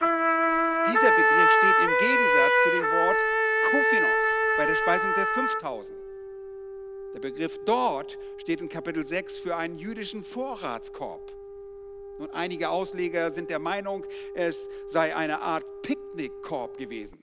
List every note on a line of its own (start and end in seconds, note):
0.01 0.94 E4
0.94 1.87 A4
1.87 2.81 B4
2.81 5.62 A4
5.63 17.11 G4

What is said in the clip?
gebraucht. Dieser Begriff steht im Gegensatz zu dem Wort Kophinos bei der Speisung der 5000. Der Begriff dort steht in Kapitel 6 für einen jüdischen Vorratskorb. Und einige Ausleger sind der Meinung, es sei eine Art Picknickkorb gewesen.